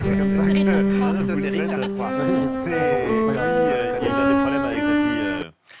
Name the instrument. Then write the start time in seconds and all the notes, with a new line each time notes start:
double bass
0.01 G3
2.03 C4
2.70 B3
3.07 A3
3.35 B3
4.05 C#4
4.74 D4